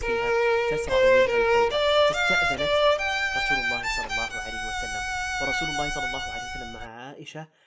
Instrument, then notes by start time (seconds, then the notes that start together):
violin
0.01 A#4
0.88 C5
1.27 A#4
1.70 D5
2.13 F5
2.58 D5
2.98 G5
3.83 A5
4.09 G5
4.30 F#5